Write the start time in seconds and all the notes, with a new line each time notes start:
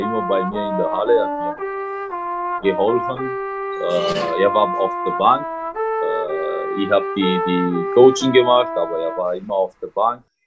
0.00 F4
0.54 D#4
1.04 D4
1.58 G4
2.10 F4
2.63 D#4
2.87 F4
3.16 G4
4.19 F4
5.24 E4
5.74 A4
6.28 G4
7.20 A4
7.71 G4
8.20 E4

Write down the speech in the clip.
immer bei mir in der Halle, hat mir geholfen. Äh, er war auf der Bank. Äh, ich habe die, die Coaching gemacht, aber er war immer auf der Bank.